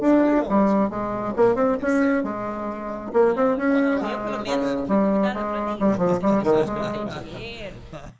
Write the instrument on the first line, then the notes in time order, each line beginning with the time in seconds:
bassoon
0.00 D4
0.49 G3
0.89 G#3
1.36 A#3
1.55 C4
1.81 C#4
2.23 G#3
3.13 A#3
3.35 C4
3.57 C#4
4.00 G#3
4.45 C#3
4.87 G3
5.33 G#3
5.79 G3
5.97 F3
6.22 G3
6.43 D#3
6.65 G#3